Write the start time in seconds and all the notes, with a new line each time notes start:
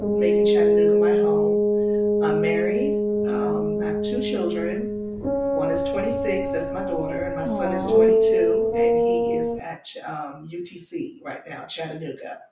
0.00 G#3
5.23 C#4
7.87 A3
8.72 A#3